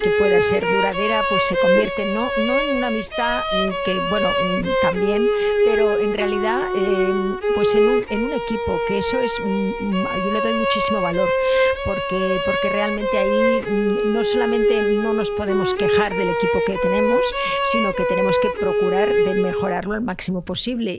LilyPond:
\new Staff \with { instrumentName = "violin" } { \time 4/4 \tempo 4 = 97 gis'4 ais'8 cis''4 c''8 cis''4~ | cis''4 dis''4 cis''4. c''8 | gis'2 fis'2 | gis'4 ais'2. |
cis''2 c''4 cis''4~ | cis''4 c''4 gis'2~ | gis'4 fis'8 gis'8 ais'4 b'4 | cis''4 b'4 gis'2 | }